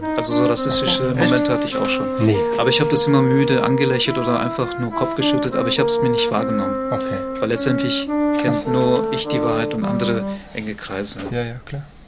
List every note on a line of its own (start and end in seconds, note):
0.00 0.29 D#4
0.29 0.55 D4
0.55 1.13 C4
1.17 1.70 D4
1.70 2.28 C4
2.32 4.04 A#3
4.04 4.60 E4
4.60 4.89 F4
4.90 5.18 E4
5.18 5.47 D4
5.50 5.75 C4
5.75 6.33 A#3
6.33 7.49 C4
7.53 8.06 C#4
8.06 8.64 D4
8.64 9.22 A3
9.23 9.80 D3
9.80 10.37 G3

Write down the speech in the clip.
Also so rassistische Ach, Momente hatte ich auch schon. Nee. Aber ich habe das immer müde angelächelt oder einfach nur Kopf geschüttet, aber ich habe es mir nicht wahrgenommen. Okay. Weil letztendlich kennt nur ich die Wahrheit und andere enge Kreise. Ja, ja, klar.